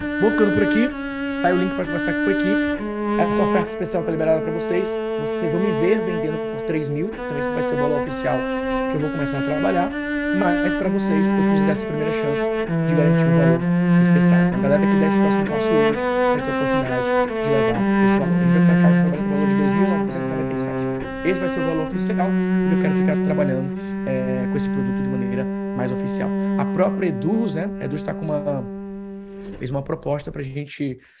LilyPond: \new Staff \with { instrumentName = "cello" } { \time 4/4 \tempo 4 = 65 d'4 cis'4 d'4 gis4 | a2.~ a8. b16~ | b8. c'4 cis'4 d'4 g16~ | g8. a4 e4 f4 g16~ |
g8. a8 b8 c'8 b8 a8 g8 f16~ | f8. g4 c4 c'4 fis16~ | fis4.~ fis16 g2~ g16~ | g1 | }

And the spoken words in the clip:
Vou ficando por aqui. Tá aí o link para conversar com a equipe. Essa oferta especial está liberada para vocês. Vocês vão me ver vendendo por 3 mil. Então, esse vai ser o valor oficial que eu vou começar a trabalhar. Mas, para vocês, eu quis dar essa primeira chance de garantir um valor especial. Então, a galera que der esse próximo passo hoje vai ter a oportunidade de levar por esse valor. A gente vai ficar trabalhando com o valor de 2.997. Esse vai ser o valor oficial, porque eu quero ficar trabalhando é, com esse produto de maneira mais oficial. A própria Eduz, né? A Eduz está com uma fez uma proposta para a gente